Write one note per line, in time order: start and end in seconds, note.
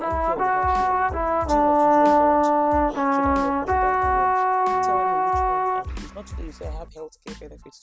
0.00 0.37 E4
0.38 1.11 F#4
1.12 1.47 E4
1.47 2.93 D4
2.95 3.67 C#4
3.67 5.86 F#4